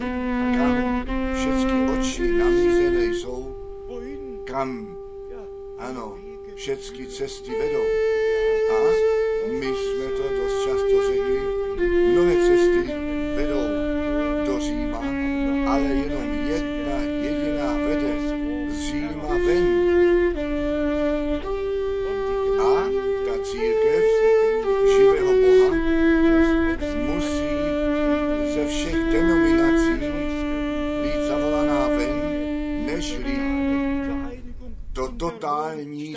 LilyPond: \new Staff \with { instrumentName = "viola" } { \time 4/4 \tempo 4 = 56 b4 c'4 f'4 g'4~ | g'2. a'4~ | a'4 g'2 f'4 | d'2 cis'4 d'4~ |
d'2 f'4 d'4 | g'2 a'4 g'8 fis'8 | e'4 d'2 e'4 | d'2. cis'4 | }